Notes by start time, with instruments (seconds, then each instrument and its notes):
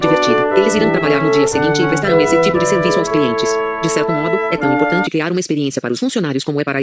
0.00 tuba B3, trombone D4, horn F#4, trumpet D5
0.26 tuba A3
0.50 tuba G3, horn B4, trumpet E5
0.76 tuba E3, horn G4
0.99 tuba A3, trombone C#4, horn A4
1.52 tuba D3, trombone D4, trumpet F#5
1.80 trombone C#4
2.03 tuba G#3, trombone B3, horn B4, trumpet E5
2.26 tuba E3
2.53 tuba F#3, trombone E4, trumpet D5
2.82 tuba G#3
3.04 tuba A3, horn A4, trumpet C#5
4.07 trumpet E5
4.57 tuba D4, trombone D4, trumpet F5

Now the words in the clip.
divertida, eles irão trabalhar no dia seguinte e prestarão esse tipo de serviço aos clientes. De certo modo, é tão importante criar uma experiência para os funcionários como é para